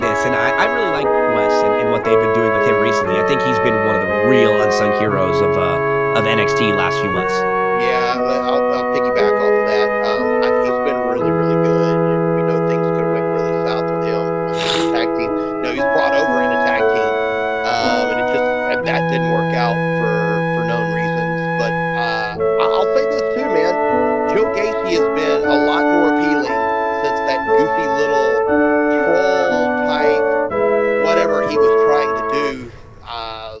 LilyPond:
<<
  \new Staff \with { instrumentName = "trumpet" } { \time 4/4 \tempo 4 = 59 cis''4 gis'4 cis''4 dis''4~ | dis''4 cis''2. | dis''2. e''4~ | e''2.~ e''8 gis''8~ |
gis''8 fis''2 gis''4.~ | gis''2 e''2~ | e''4 fis''4 a''2 | fis''2 e''8. d''16 cis''4 | }
  \new Staff \with { instrumentName = "horn" } { \time 4/4 gis'2 cis''2 | c''4 gis'2 ais'4 | b'1~ | b'2.~ b'8 cis''8~ |
cis''4. b'2~ b'8~ | b'2 cis''4 a'4~ | a'2. cis''4 | d''4. cis''8 b'4 a'4 | }
  \new Staff \with { instrumentName = "trombone" } { \time 4/4 e'4 dis'4 e'4 a'4 | gis'8 fis'8 e'2 fis'4~ | fis'4 gis'4 a'8 fis'8 gis'4~ | gis'2.~ gis'8 e'8~ |
e'4. dis'4 e'4.~ | e'2. d'4 | e'8 cis'8 d'4 e'4 a'4~ | a'4 d'4 e'2 | }
  \new Staff \with { instrumentName = "tuba" } { \time 4/4 cis'4 b4 a8 gis8 fis4 | gis4 cis2 fis4 | b4 gis4 b4 e4~ | e2~ e8 e'8 dis'8 cis'8 |
b8 a4 b4 e4.~ | e2 a4. b8 | cis'8 a8 d'4 cis'4 a4 | d'8 cis'8 b8 a8 gis4 a4 | }
>>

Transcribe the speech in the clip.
this. And I, I really like Wes and, and what they've been doing with him recently. I think he's been one of the real unsung heroes of uh of NXT last few months. Yeah, I'll I'll piggyback off of that. Um, I, he's been really, really good. We know things could have went really south with him when he was a tag team. No, he's brought over in a tag team, um, and it just that didn't work out for for known reasons. But uh, I'll say this too, man. Joe Gacy has been a lot more appealing since that goofy little troll type, whatever he was trying to do uh,